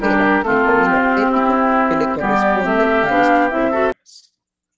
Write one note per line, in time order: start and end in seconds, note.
0.00 0.42 G3
0.00 0.43 D4
0.00 0.44 G4
0.00 0.43 A#4
0.42 0.64 A3
0.42 2.18 C4
0.42 1.31 F4
0.42 0.86 A4
0.65 0.87 A#3
0.86 2.19 C4
0.86 2.17 G4
1.31 2.18 E4
2.18 2.65 G3
2.18 2.61 B3
2.18 3.71 G4
2.18 2.62 D5
2.61 3.08 A3
2.61 3.05 C4
2.61 3.05 E5
3.05 3.51 B3
3.05 3.50 D4
3.05 3.49 F5
3.49 3.92 C4
3.49 3.72 E4
3.49 3.92 E5
3.71 3.92 F#4
3.71 3.92 A4